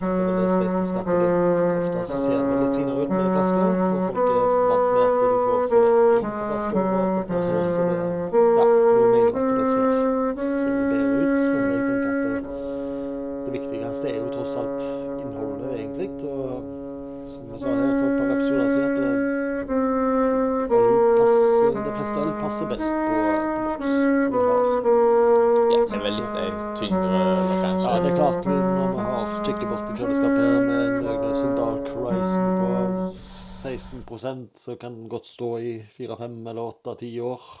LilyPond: \new Staff \with { instrumentName = "bassoon" } { \time 4/4 \tempo 4 = 58 fis4 f4 cis4 fis4 | b4. ais8 gis8 fis8 f4 | ais4 c'4 cis'2 | cis1~ |
cis4 cis'2 c'4 | ais4 gis4 dis'4 cis'8 b8 | ais4 gis4 fis4 f8 fis8 | gis4 cis'4 cis4 fis4 | }